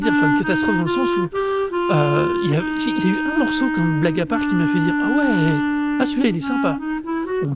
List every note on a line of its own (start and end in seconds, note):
0.00 0.42 D4
0.42 0.84 D#4
0.84 1.26 F4
1.32 1.69 G4
1.69 2.55 F4
2.56 4.26 D#4
4.26 6.39 D4
6.39 6.78 C#4
6.78 6.99 D#4
7.03 7.25 E4
7.25 7.45 F#4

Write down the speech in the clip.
dire Enfin, une catastrophe dans le sens où Euh, Il y, a, il y a eu un morceau comme blague à part qui m'a fait dire Ah ouais, ah celui-là il est sympa. On